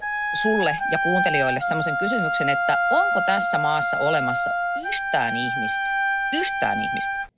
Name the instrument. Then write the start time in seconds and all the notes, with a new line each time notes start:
clarinet
0.00 G#5
0.79 G5
1.59 F5
4.82 G5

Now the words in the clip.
sulle ja kuuntelijoille semmoisen kysymyksen, että onko tässä maassa olemassa yhtään ihmistä, yhtään ihmistä,